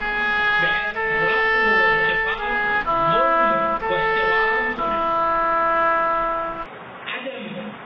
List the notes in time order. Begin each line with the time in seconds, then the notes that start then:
0.00 G#4
0.94 A4
2.38 G#4
2.84 E4
3.81 A4
4.77 E4